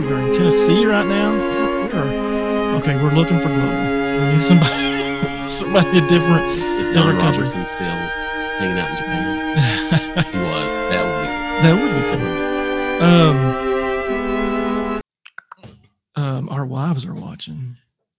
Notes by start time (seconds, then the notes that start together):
0.00 G#3 C4 G#4
0.93 A#3 C#4 F4 C#5
1.89 G#3 C4 G#4 D#5
2.80 C#4 F5
3.77 C#3
5.61 F4 C#5 G#5
6.58 D4 A#4 A#5
7.51 D#4 G5
10.31 A3 C5 F5
11.23 D4 A#4
11.29 A#3
11.75 G#4
12.18 B3 G4 G5
13.12 C4 E5
14.07 G#3 B3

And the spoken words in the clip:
We're in Tennessee right now. We're we're okay. We're looking for global. We need somebody somebody a different. Is, Don Different country. Robertson still hanging out in Japan? If he was, that would be cool. that would be cool. That would be cool. Um, um, our wives are watching.